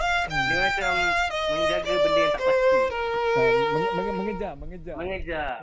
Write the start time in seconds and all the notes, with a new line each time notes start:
0.00 F5
0.30 G5
0.80 F5
1.30 D#5
1.85 D5
2.38 C5
2.90 A#4